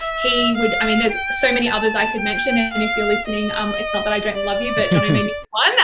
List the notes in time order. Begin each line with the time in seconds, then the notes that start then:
0.00 E5
0.54 F5
1.08 G5
1.65 A5
2.17 G5
2.70 F5
3.25 D#5
4.34 D5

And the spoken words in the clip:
he would, I mean, there's so many others I could mention. And if you're listening, um, it's not that I don't love you, but Johnny made me one.